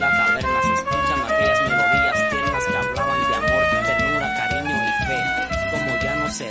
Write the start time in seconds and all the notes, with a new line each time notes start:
0.00 F5
0.43 C5
0.85 C#5
1.27 D#5
1.69 F5
2.11 D#5
2.32 C#5
2.52 B4
2.97 C#5
3.40 D#5
3.81 E5
4.20 F#5
4.64 G#5
5.05 F#5
5.48 E5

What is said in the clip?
la taberna, se escuchan aquellas melodías tiernas que hablaban de amor, ternura, cariño y fe como ya no se